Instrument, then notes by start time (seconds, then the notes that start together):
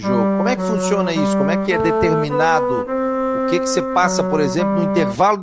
bassoon
0.02 G3
0.56 F#3
1.14 G3
1.69 A3
2.28 B3
2.86 C4
4.01 F#3
4.57 G3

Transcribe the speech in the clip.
jogo. Como é que funciona isso? Como é que é determinado o que que você passa, por exemplo, no intervalo